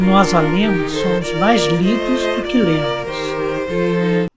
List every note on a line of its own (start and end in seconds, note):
0.00 0.61 A#3
0.00 0.58 D4
0.00 0.60 F4
0.00 0.90 A#4
0.58 1.22 D#3
0.58 1.19 D#4
0.58 0.90 G4
0.92 1.20 A4
0.92 1.21 C5
1.20 1.82 A#3
1.20 3.05 F4
1.20 1.82 A#4
1.20 1.82 D5
1.82 2.44 A3
1.82 2.44 C5
1.82 2.43 D#5
2.43 3.06 A#3
2.43 3.67 A#4
2.43 3.05 D5
3.05 3.67 D#3
3.05 3.66 G4
3.05 4.28 C5
3.68 4.28 F3
3.68 3.97 F4
3.68 4.28 A4
3.97 4.28 D#4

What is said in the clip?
nós a lemos, somos mais lidos do que lemos.